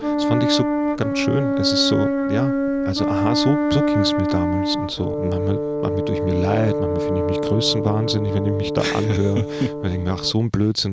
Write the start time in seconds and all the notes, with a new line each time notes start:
0.00 D4
0.97 C#4
2.94 D4
4.96 D3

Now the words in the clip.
Das fand ich so ganz schön. Es ist so, ja, Also, aha, so, so ging es mir damals und so. Und manchmal, manchmal tue ich mir leid, manchmal finde ich mich größenwahnsinnig, wenn ich mich da anhöre. und denke mir, ach, so ein Blödsinn.